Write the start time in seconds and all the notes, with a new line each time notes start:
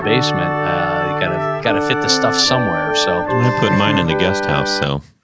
0.00 D3 F#4 A4 D5
1.21 G4 E5
1.63 D4 A4 D5 F#5
2.05 C4
2.44 B3 D4 G5
2.84 A3
3.25 G3 C5 A5
3.64 F#3
4.07 G3 B4 G5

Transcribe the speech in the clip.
basement, uh, you gotta gotta fit the stuff somewhere. So I put mine in the guest house, so